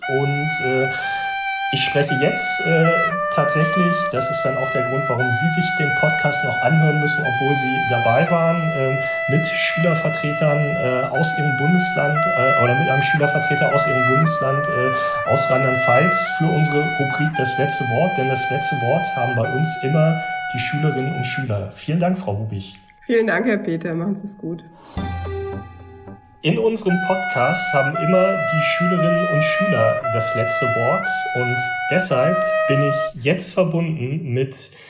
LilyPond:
\new Staff \with { instrumentName = "trumpet" } { \time 4/4 \tempo 4 = 58 fis''4 g''4 fis''8. e''16 d''4 | e''4 fis''2 g''4 | e''2~ e''8. fis''4 e''16~ | e''16 g''8 fis''8 e''8 d''4 e''4 fis''16~ |
fis''8. g''2 fis''4~ fis''16~ | fis''8. gis''2.~ gis''16~ | gis''2 fis''4 e''4 | dis''4 e''4 fis''4 dis''4 | }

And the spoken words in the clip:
Und äh, ich spreche jetzt äh, tatsächlich, das ist dann auch der Grund, warum Sie sich den Podcast noch anhören müssen, obwohl Sie dabei waren, äh, mit Schülervertretern äh, aus Ihrem Bundesland äh, oder mit einem Schülervertreter aus Ihrem Bundesland äh, aus Rheinland-Pfalz für unsere Rubrik Das letzte Wort. Denn das letzte Wort haben bei uns immer die Schülerinnen und Schüler. Vielen Dank, Frau Hubig. Vielen Dank, Herr Peter. Machen Sie es gut. In unserem Podcast haben immer die Schülerinnen und Schüler das letzte Wort und deshalb bin ich jetzt verbunden mit